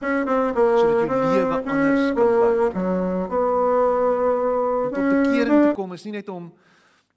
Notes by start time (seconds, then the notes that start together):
0.01 C#4
0.26 C4
0.54 A#3
1.07 C4
1.65 C#4
2.15 A#3
2.74 F#3
3.28 B3
4.91 C#4
5.47 D4